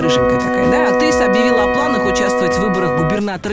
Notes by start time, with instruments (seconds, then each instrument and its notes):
0.00 tuba B3, trombone F#4, horn B4, trumpet D#5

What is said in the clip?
рыженькая такая, да? Актриса объявила о планах участвовать в выборах губернатора